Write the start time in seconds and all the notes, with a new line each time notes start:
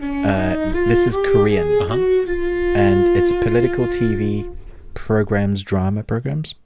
0.00 C#4
0.36 D#4
0.74 F4
1.11 G4
1.50 G#4
1.89 F#4
2.26 F4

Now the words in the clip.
Uh, this is Korean, uh huh. and it's a political TV programs, drama programs.